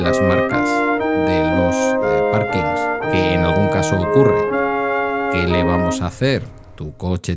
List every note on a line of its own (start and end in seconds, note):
0.00 0.50 C4
0.00 0.51 G4
0.00 0.50 C5
0.00 0.49 D#5
0.49 1.00 D4
0.49 0.97 F4
0.49 1.49 A#4
0.49 0.99 F5
0.97 2.47 D#4
0.97 1.50 D#4
0.97 1.99 G5
1.49 2.00 C4
1.49 2.49 C5
2.00 2.50 G#3
2.00 3.01 F5
2.48 3.01 A#3
2.48 2.98 D4
2.48 3.96 A#4
3.01 3.98 D#3
3.01 4.47 D#4
3.01 4.01 G5
3.96 4.48 G#3
3.96 5.96 G#4
3.96 4.52 C5
4.47 5.47 C#4
4.47 5.50 C#4
4.47 5.50 F5
5.49 6.02 C4
5.49 5.99 D#4
5.49 6.00 D#5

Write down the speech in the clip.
las marcas de los eh, parkings, que en algún caso ocurre. ¿Qué le vamos a hacer? Tu coche